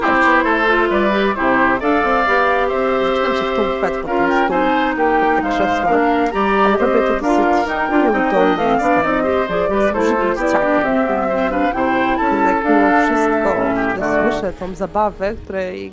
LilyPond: <<
  \new Staff \with { instrumentName = "flute" } { \time 4/4 \tempo 4 = 133 c''2 d''4 c''4 | f''2 e''2~ | e''4 f''8 g''8 gis''4 g''4 | f''2 ais''4 dis''4 |
f''4 g''2 f''4 | dis''4 d''4 c''4 d''4 | e''4. f''8 g''4 a''4 | f''4 e''2 d''4 | }
  \new Staff \with { instrumentName = "oboe" } { \time 4/4 g'4 a'4 b'4 g'4 | d''2 c''2~ | c''4 ais'4 c''4 g'4 | c''4 ais'4 d''4 c''4 |
ais'2 dis''4. d''8~ | d''8 c''4 b'8 a'4 g'4~ | g'4 c''8 b'8 c''4 a'4~ | a'2~ a'8 g'8 fis'4 | }
  \new Staff \with { instrumentName = "clarinet" } { \time 4/4 e'4. f'4 g'8 e'4 | a'4 g'2.~ | g'4 f'4 dis'2~ | dis'4 d'4 g'2 |
f'4 dis'8 f'8 dis'8 d'8 c'8 d'8 | dis'8 g'8 gis'8 g'8 e'8 f'8 e'8 d'8 | c'8 b8 c'8 d'8 e'2 | d'2 cis'4 a4 | }
  \new Staff \with { instrumentName = "bassoon" } { \time 4/4 c'8 b8 a4 g4 c4 | d'8 c'8 b4 c'2~ | c'4 cis'4 c'4 ais4 | gis4 ais4 g4 c'4 |
d'4 dis'8 d'8 c'8 ais8 a8 b8 | c'4 f8 g8 a4 b4 | c'2 c4 cis'4 | d'4 a4 a,4 d4 | }
>>